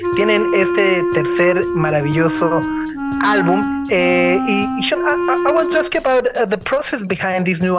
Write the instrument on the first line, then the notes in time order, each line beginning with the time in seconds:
clarinet
0.00 F4
1.96 D#4
2.92 C#4
3.96 C4
4.92 F4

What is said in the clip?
Tienen este tercer maravilloso album. Uh, Sean, I, I, want to ask you about uh, the process behind this new